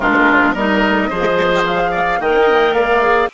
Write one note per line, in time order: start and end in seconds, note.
0.00 0.54 G#3
0.00 0.56 D4
0.00 0.54 F4
0.00 0.53 A#4
0.54 1.09 G3
0.54 1.10 D#4
0.54 1.09 A#4
0.54 1.65 D#5
1.09 2.19 F3
1.09 2.20 G#4
1.09 1.91 C5
1.65 2.20 F5
1.91 2.18 D5
2.19 2.73 D#3
2.19 3.01 A#4
2.19 2.75 D#5
2.19 2.73 G5
2.73 3.28 A#3
2.73 3.29 D5
2.73 3.28 F5
3.01 3.28 G#4